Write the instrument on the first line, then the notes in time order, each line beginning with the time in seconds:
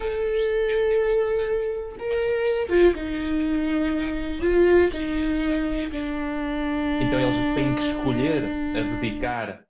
viola
0.00 A4
1.99 A#4
2.69 F4
2.95 D#4
4.41 F4
4.92 D#4
5.91 D4